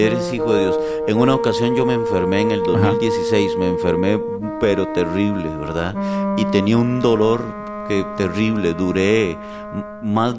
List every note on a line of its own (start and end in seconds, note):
0.00 0.36 F3
0.36 1.13 D#3
1.13 4.39 A#3
4.39 5.93 D#4
5.93 6.70 G3
6.70 10.36 G#3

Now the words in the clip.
eres hijo de Dios. En una ocasión yo me enfermé en el 2016, me enfermé, pero terrible, ¿verdad? Y tenía un dolor que terrible, duré más